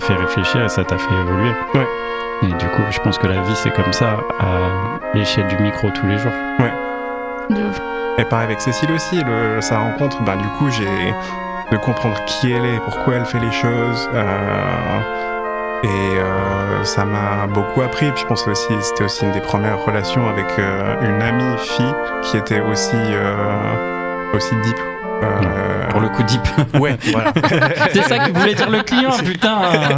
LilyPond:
<<
  \new Staff \with { instrumentName = "trumpet" } { \time 4/4 \tempo 4 = 72 ais'4. c''8 cis''4 dis''4 | f''8 dis''8 cis''4 dis''4 f''4~ | f''4 g''4 gis''4 f''8 fis''8 | gis''4 ais''4 gis''4 fis''4 |
f''4 dis''4 f''8 dis''8 d''4~ | d''8 dis''8 f''4 d''4 g''4 | f''4 dis''4 d''4 e''4 | f''4 c''4 d''4 ais'4 | }
  \new Staff \with { instrumentName = "oboe" } { \time 4/4 f'4 ais'8 a'8 ais'4 a'8 ais'8 | c''4 ais'4 gis'2~ | gis'4 ais'4 c''4 gis'4 | cis''2 c''4 ais'4 |
gis'8 ais'8 c''2 ais'4~ | ais'4 c''4 ais'2 | a'4 g'4 f'4 g'4 | a'2. g'4 | }
  \new Staff \with { instrumentName = "trombone" } { \time 4/4 cis'8 dis'8 f'2 fis'4 | f'2 dis'4 cis'4~ | cis'2 dis'4 cis'8 dis'8 | f'4 fis'8 f'8 dis'4 cis'8 dis'8 |
f'8 g'8 gis'8 fis'8 f'2 | g'4 f'2 dis'8 d'8 | c'4 ais8 c'8 d'8 c'8 ais4 | c'2 a4 d'4 | }
  \new Staff \with { instrumentName = "bassoon" } { \time 4/4 ais8 c'8 cis'8 c'8 ais4 c'8 ais8 | a4 ais4 c'4 cis'4 | b4 ais4 gis4 cis'4~ | cis'4 fis4 gis4 ais8 c'8 |
cis'4 gis4 a4 ais4 | a8 g8 a4 ais4 dis4 | f4 g8 a8 ais8 a8 g4 | f2 fis4 g4 | }
>>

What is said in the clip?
fait réfléchir et ça t'a fait évoluer. Ouais. Et du coup, je pense que la vie, c'est comme ça, à l'échelle du micro tous les jours. De ouf. Et pareil avec Cécile aussi, le, sa rencontre, ben, du coup, j'ai de comprendre qui elle est, pourquoi elle fait les choses. euh, et euh, ça m'a beaucoup appris. Puis je pense aussi, c'était aussi une des premières relations avec euh, une amie fille qui était aussi, euh, aussi deep. Euh, Pour le coup, deep. Ouais, voilà. c'est ça que voulait dire le client, putain.